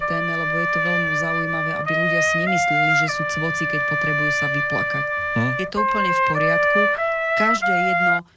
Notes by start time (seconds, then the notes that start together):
0.00 D5
1.85 D#5
2.46 F5
3.08 D5
5.76 C5
6.34 D5
6.97 E5
7.61 F5